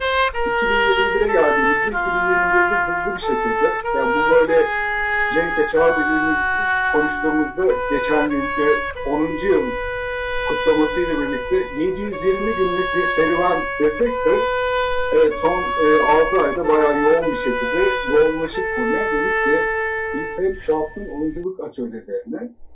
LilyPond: \new Staff \with { instrumentName = "oboe" } { \time 4/4 \tempo 4 = 94 c''8 ais'4. a'4 f'4~ | f'4 a'4 ais'4 gis'4~ | gis'4 fis'2. | b'4 cis''4 b'2~ |
b'2. cis''4~ | cis''2 b'2 | cis''2 a'4 b'4~ | b'4 a'2. | }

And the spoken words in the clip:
2021'e geldiğimizde 2021'de hızlı bir şekilde yani bu böyle Cenk Çağ dediğimiz konuştuğumuzda geçen günkü 10. yıl kutlaması ile birlikte 720 günlük bir serüven desek de evet, son e, 6 ayda bayağı yoğun bir şekilde yoğunlaşıp konuya dedik ki biz hem Craft'ın oyunculuk atölyelerine